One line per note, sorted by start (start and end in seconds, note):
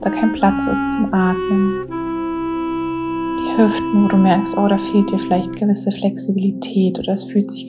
0.00 0.37 D#4
0.37 1.11 C#4
1.11 1.85 F#4
1.88 5.58 E4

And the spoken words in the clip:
da kein Platz ist zum Atmen. Hüften, wo du merkst, oh, da fehlt dir vielleicht gewisse Flexibilität oder es fühlt sich